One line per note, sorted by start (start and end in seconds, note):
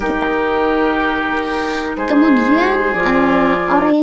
0.00 1.96 D#3
0.00 2.96 D#4
0.00 1.96 G4
0.00 1.96 A#4
1.96 2.94 G#3
1.96 3.93 G#4
1.96 2.93 C5
2.93 3.92 F3
2.93 3.93 F4
2.93 3.92 D5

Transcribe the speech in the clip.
kita. Kemudian uh, orang